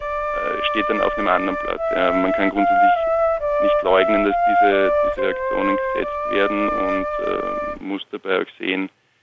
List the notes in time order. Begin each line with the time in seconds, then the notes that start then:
0.00 D5
1.76 E5
2.54 F5
2.95 E5
3.39 D5
3.84 E5
4.28 F5
4.71 D5
5.16 C5
6.01 D5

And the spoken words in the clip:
äh, steht dann auf einem anderen Blatt. Man kann grundsätzlich nicht leugnen, dass diese, diese Aktionen gesetzt werden und äh, muss dabei auch sehen,